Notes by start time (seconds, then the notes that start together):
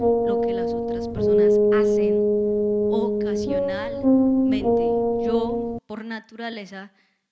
0.00 A#3
1.16 G#3
3.46 C#4
4.02 C4
4.63 A#3